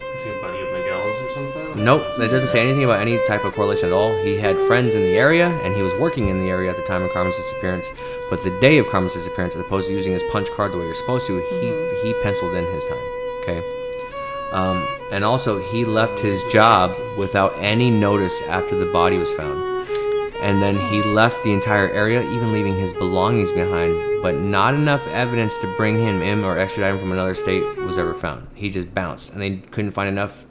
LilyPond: \new Staff \with { instrumentName = "violin" } { \time 4/4 \tempo 4 = 68 c''2 d''4. c''16 b'16 | a'4 g'8 a'8 b'4 c''4~ | c''4 b'2 ais'4 | b'1 |
cis''4 b'2. | ais'4 gis'4 fis'8 gis'8 ais'8 cis''8 | b'4 ais'4 gis'2 | ais'2. gis'8 fis'8 | }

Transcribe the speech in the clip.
Is he a buddy of Miguel's or something? Nope, Was it doesn't say anything about any type of correlation at all. He had friends in the area, and he was working in the area at the time of Carmen's disappearance. But the day of Carmen's disappearance, as opposed to using his punch card the way you're supposed to, he he penciled in his time. Okay, um, and also he left his job without any notice after the body was found, and then he hmm. left the entire area, even leaving his belongings behind. But not enough evidence to bring him in or extradite him from another state was ever found. He just bounced, and they couldn't find enough